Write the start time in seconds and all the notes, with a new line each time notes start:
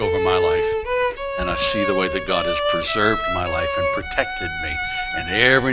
0.01 A4
0.84 B4
1.16 C#5
2.27 D5
2.86 E5
3.44 C#5
4.02 F#5